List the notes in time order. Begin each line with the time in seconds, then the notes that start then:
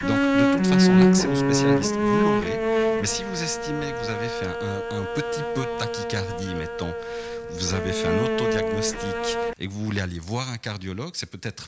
0.01 C#4
0.58 F#3
1.23 C#3
1.81 G#3
2.43 A3
3.04 A#3
7.72 A3
8.94 A#3